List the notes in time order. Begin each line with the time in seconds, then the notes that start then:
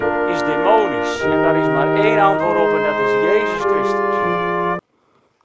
0.00 A#3 D4 F4 A#4
1.19 D#3 D#4 G4
2.39 G#3 G#4 C5
3.58 G3 F4 D5
4.22 F3